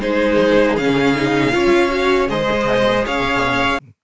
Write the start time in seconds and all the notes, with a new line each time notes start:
0.00 G#3 D#4 G#4 C5
0.76 C#3 C#4 F5
1.14 D#4
1.51 C#4 F4 C#5
1.89 F#4
2.29 G#3 G#4 C5 D#5
3.05 C#4 C#5 F5